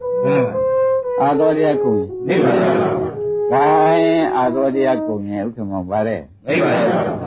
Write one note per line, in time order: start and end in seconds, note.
0.00 0.51 B4
0.51 1.03 C5
1.03 1.29 B4
1.31 1.55 A4
1.55 2.07 G#4
2.08 3.12 F#4
3.12 4.16 G#4
4.19 4.42 F#4
4.42 4.68 E4
4.69 5.21 D#4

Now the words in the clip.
မှန်ပါ။အာသောတရားကုံရင်နိဗ္ဗာန်ရပါဂိုင်းအာသောတရားကုံရင်ဥက္ကမောပါတဲ့နိဗ္ဗာန်ရပါ